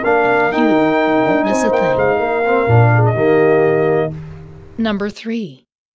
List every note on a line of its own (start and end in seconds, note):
0.00 0.51 A#3
0.00 0.52 D4
0.00 1.44 A#4
0.00 0.52 F5
0.51 1.23 D#4
0.51 2.44 D#4
0.51 1.44 G5
1.25 1.49 D4
1.44 2.16 C5
1.44 1.68 G#5
1.50 1.70 C4
1.70 1.94 A#3
1.70 1.96 G5
1.96 2.18 G#3
1.96 3.05 F5
2.16 2.66 A#3
2.16 2.88 A#4
2.44 2.67 C4
2.67 3.14 A#2
2.67 3.15 D4
2.94 3.13 G#4
3.05 4.13 D#5
3.13 4.09 D#3
3.13 4.11 A#3
3.13 4.09 G4